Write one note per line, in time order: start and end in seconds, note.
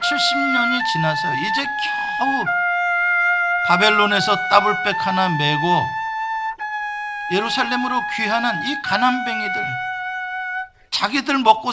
0.00 0.79 F5
0.79 1.61 A5
1.63 2.45 G#5
2.45 4.09 F5
4.09 4.90 F#5
4.90 6.55 A5
6.58 8.84 G#5
8.84 10.68 F#5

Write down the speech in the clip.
70년이 지나서 이제 겨우 바벨론에서 따블백 하나 메고 예루살렘으로 귀환한 이 가난뱅이들, 자기들 먹고